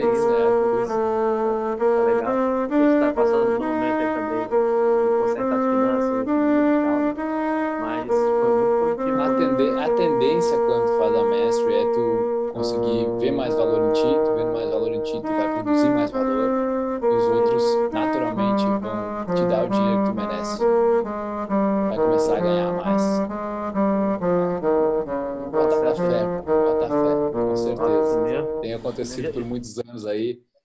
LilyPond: \new Staff \with { instrumentName = "bassoon" } { \time 4/4 \tempo 4 = 67 ais4 a4 ais8 c'8 d'8 ais8 | dis'4 ais4 c'4 d'4 | dis'4 ais4 c'4 ais4~ | ais2 ais,4 dis4~ |
dis4 dis'8 d'8 c'4 ais4 | dis'8 g8 gis8 f8 g8 gis8 ais8 gis8 | g8 dis8 f8 g8 gis8 g8 f8 dis8 | cis8 dis8 f8 dis8 d8 ais,8 dis4 | }